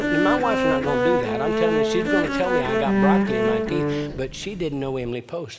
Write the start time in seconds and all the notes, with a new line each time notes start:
0.00 D4
0.41 C4
0.84 B3
1.24 A3
2.05 D4
2.27 C#4
2.43 B3
2.66 A3
2.85 G3
3.26 A3
3.69 D3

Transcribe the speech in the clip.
Me, my wife's not going to do that. I'm telling you, she's going to tell me I got broccoli in my teeth, but she didn't know Emily Post.